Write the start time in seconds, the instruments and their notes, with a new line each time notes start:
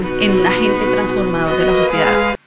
0.00 cello B2, viola D#4, violin F#4 B4
1.45 cello B3, viola F#4, violin B4 D#5
1.71 cello A#3
1.89 cello G#3, viola G#4, violin F5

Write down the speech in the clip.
en un agente transformador de la sociedad?